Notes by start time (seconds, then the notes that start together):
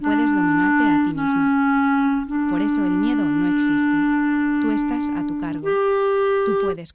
0.00 D4
1.13 C#4
2.26 D4
5.62 G4